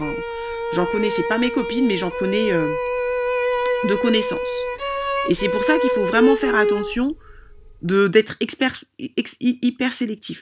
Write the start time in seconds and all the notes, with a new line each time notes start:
0.00 A#4
2.10 B4
4.78 C#5
5.38 B4
6.14 A4
6.40 G#4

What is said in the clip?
Hein. J'en connais, c'est pas mes copines, mais j'en connais euh, de connaissances. Et c'est pour ça qu'il faut vraiment faire attention d'être hyper sélectif.